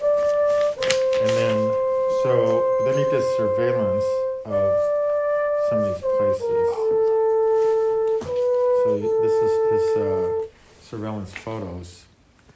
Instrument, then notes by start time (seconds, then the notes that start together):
horn
0.00 D5
0.77 C5
4.49 D5
6.01 C5
6.40 A#4
6.74 A4
8.26 B4
9.00 A4